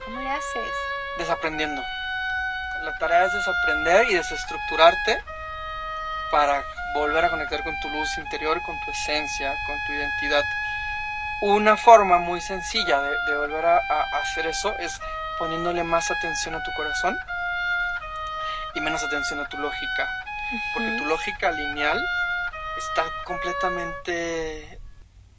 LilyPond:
\new Staff \with { instrumentName = "oboe" } { \time 4/4 \tempo 4 = 80 cis''2 fis''2 | f''4. fis''8 gis''4 dis''4~ | dis''4 f''4 g''4 gis''4~ | gis''1~ |
gis''4 f''4 g''2 | dis''4 gis''4 fis''4 f''4 | dis''4 f''4 fis''4 gis''4~ | gis''8 fis''8 f''4 dis''4 cis''4 | }